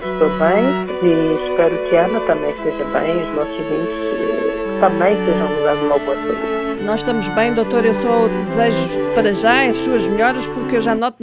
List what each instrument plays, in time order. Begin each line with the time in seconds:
0.00 cello F#3, viola F#4, violin B4 E5
0.45 violin A#4
0.86 cello B3, violin B4 D5
1.71 cello A3
2.56 cello G#3, viola E4, violin E5
3.39 cello A3, violin A4 C#5
4.64 cello G3
5.08 cello F#3, viola D4, violin D5
5.50 cello D3
5.92 cello A3, violin E5
6.36 viola C#4
6.78 cello D3, viola D4, violin F#5
7.61 cello G3, violin G4 B4
8.08 cello F#3
8.45 cello E3, viola C4, violin C5
8.88 cello D3, viola D4, violin B4
9.30 cello C3, viola E4, violin A4
10.14 cello D3, viola D4, violin F#4
10.58 viola C4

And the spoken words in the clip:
estou bem e espero que a Ana também esteja bem. Os nossos ouvintes uh, também estejam gozados de uma boa saúde. Nós estamos bem, doutor. Eu só desejo para já as suas melhoras porque eu já noto